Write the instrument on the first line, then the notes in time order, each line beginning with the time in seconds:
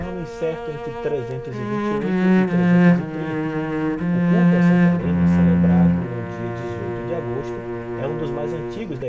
cello
0.02 A#3
1.51 G#3
2.03 F#3
2.48 F3
2.98 D#3
3.99 F3
5.02 F2
6.00 A#2